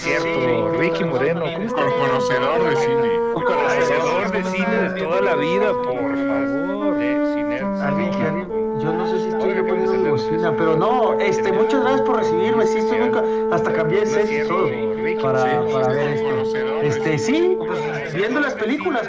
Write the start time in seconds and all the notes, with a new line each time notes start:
0.01 E3
1.66 B3
2.52 A#3
3.37 B3
4.23 F#3
5.10 B3
5.93 C#4
6.78 D4
7.59 G3
8.47 A3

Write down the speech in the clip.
cierto, Sí, Ricky Moreno, no, ¿cómo no, Conocedor de cine. Un Conocedor de ¿Cómo cine de toda la vida, por favor. De Cinerts, Alguien que ahora alguien, con- yo no sé si Ah, estoy yo poniendo mi bocina, pero no, este, muchas gracias por recibirme, sí estoy muy, especial. ca- hasta cambié de set y todo, Ricky, para, para ver esto. Este, sí, pues, viendo las películas,